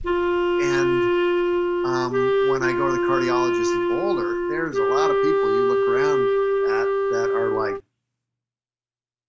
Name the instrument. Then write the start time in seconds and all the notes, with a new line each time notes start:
clarinet
0.04 F4
2.10 G4
2.59 F4
4.72 G4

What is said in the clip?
And um, when I go to the cardiologist in Boulder, there's a lot of people you look around at that are like